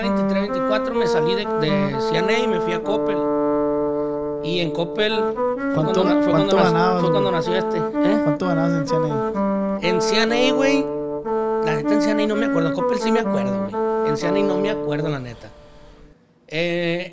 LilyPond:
\new Staff \with { instrumentName = "bassoon" } { \time 4/4 \tempo 4 = 127 g4 c'4 ais4 a8 g8 | a2 d2~ | d2~ d8. a8 b8 cis'16~ | cis'16 a8 d'4 a4 b4 a16~ |
a8. d'4 cis'4 b8 a8 g16~ | g8. a4 d2 a16~ | a4 d'4 cis'4 b8 a8 | g4 a4 d2 | }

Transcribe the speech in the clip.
23, 24, me salí de, de CNA y me fui a Coppel. Y en Coppel fue ¿Cuánto- cuando, fue cuánto cuando ganabas, fue cuando nació este. ¿eh? ¿Cuánto ganabas en CNA? En CNA, güey, La neta, en Cianey no me acuerdo. En Coppel sí me acuerdo, güey. En Cianey no me acuerdo, la neta. Eh,